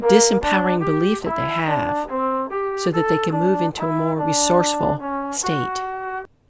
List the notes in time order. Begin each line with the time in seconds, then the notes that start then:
0.01 A#3
0.41 D4
0.80 G4
1.25 E4
1.66 D4
2.09 C4
2.50 G4
2.93 A4
3.30 D4
3.78 E4
4.17 D4
4.99 C#4
5.42 F#4